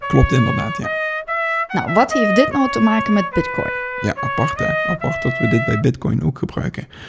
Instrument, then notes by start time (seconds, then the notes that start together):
trumpet
0.01 C#5
0.82 D#5
1.27 E5
1.69 F#5
1.87 E5
2.10 D#5
2.51 C#5
3.31 B4
4.15 C#5
4.55 D#5
5.00 E5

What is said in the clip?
Klopt, inderdaad, ja. Nou, wat heeft dit nou te maken met Bitcoin? Ja, apart hè. Apart dat we dit bij Bitcoin ook gebruiken.